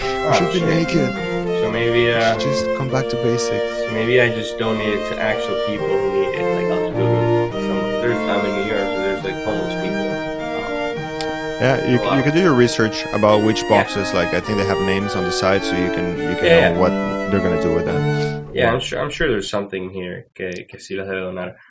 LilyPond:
<<
  \new Staff \with { instrumentName = "violin" } { \time 4/4 \tempo 4 = 104 e''4 f''4. dis''8 d''4 | c''4 d''2. | dis''4 d''4 c''2 | ais'4 dis''4 f''2 |
g''2 f''4 g''4~ | g''2~ g''8 gis''8 ais''4 | gis''4 ais''4 g''2 | fis''4 e''2 fis''4 | }
  \new Staff \with { instrumentName = "viola" } { \time 4/4 c''2 ais'8 a'8 ais'4 | c''4 ais'2. | c''4 ais'2 a'4 | f'4 ais'4 c''4 ais'4~ |
ais'1~ | ais'1 | dis''4 d''2 a'4~ | a'4 b'4 a'2 | }
  \new Staff \with { instrumentName = "horn" } { \time 4/4 g'4 c'4 f'2~ | f'1~ | f'2 g'4 f'8 dis'8 | d'4 dis'2 d'4 |
dis'2~ dis'8 d'8 dis'4~ | dis'2. f'4 | dis'4 g'4 fis'4 e'4 | d'2 cis'4 a4 | }
  \new Staff \with { instrumentName = "double bass" } { \time 4/4 c'8 ais8 a8 g8 f4 ais4 | a4 ais2. | a4 ais4 dis4 f4 | ais,4 g4 a4 ais4 |
dis8 f8 g8 dis8 ais4 dis4~ | dis2 dis'4 d'4 | c'4 ais4 b4 cis'4 | d'4 g4 a4 d4 | }
>>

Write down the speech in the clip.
Oh, should be shit. naked. So maybe, uh, should just come back to basics. so maybe I just donate it to actual people who need it. Like I'll just go to some. There's I'm in New York, so there's like homeless people. Um, Yeah, you a c- lot you can do your research about which Yeah. boxes. Like I think they have names on the side, so you can you can Yeah, know yeah. what they're gonna do with that. Yeah, Yeah. I'm sure. I'm sure there's something here que, que sí las debe donar.